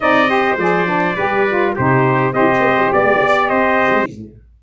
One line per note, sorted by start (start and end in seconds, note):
0.00 0.57 C4
0.00 0.28 D#4
0.00 0.30 D5
0.00 0.58 D#5
0.28 0.57 G4
0.28 1.16 C5
0.57 1.15 F3
0.57 0.85 G#4
0.57 1.75 D5
0.85 1.14 D4
1.16 1.74 G3
1.16 1.47 G4
1.16 1.74 B4
1.47 1.77 F4
1.75 2.32 C3
1.75 2.32 D#4
1.75 2.33 G4
1.75 2.33 C5
2.32 2.91 C4
2.32 4.06 G4
2.32 2.92 C5
2.32 2.91 D#5
2.92 3.50 B3
2.92 3.49 D5
2.92 3.47 D5
3.47 4.06 C4
3.47 4.06 C5
3.47 4.05 D#5